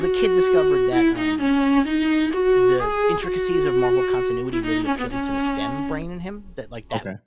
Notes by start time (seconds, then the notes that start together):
0.00 F#4
0.92 E4
1.15 D#4
1.38 C#4
1.85 D#4
2.33 F#4
2.79 G#4
3.22 F#4
4.52 E4
4.63 D#4
4.85 C#4
4.98 B3
5.10 C#4